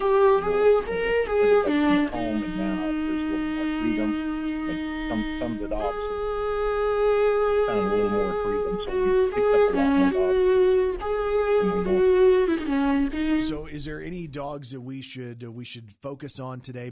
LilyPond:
\new Staff \with { instrumentName = "viola" } { \time 4/4 \tempo 4 = 142 g'4 gis'4 ais'4 gis'4 | d'4 dis'2.~ | dis'1~ | dis'4.~ dis'16 gis'2~ gis'16~ |
gis'1~ | gis'4 fis'4 gis'4 cis'4 | fis'2 gis'2 | fis'4. e'16 dis'16 cis'4 dis'4 | }